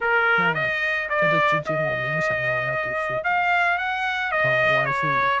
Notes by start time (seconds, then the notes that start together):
0.00 A#4
0.54 D#5
1.09 D5
1.66 D#5
3.23 F5
3.78 F#5
4.31 D#5
4.85 C#5